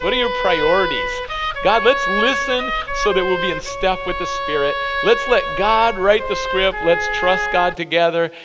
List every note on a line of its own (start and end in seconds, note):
0.00 1.28 B4
1.28 1.54 D#5
1.54 2.58 C#5
2.58 2.84 D#5
2.86 3.09 C#5
3.09 3.61 C5
3.64 6.18 C#5
6.18 6.70 C5
6.72 7.75 G#4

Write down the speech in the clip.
What are your priorities? God, let's listen so that we'll be in step with the Spirit. Let's let God write the script. Let's trust God together.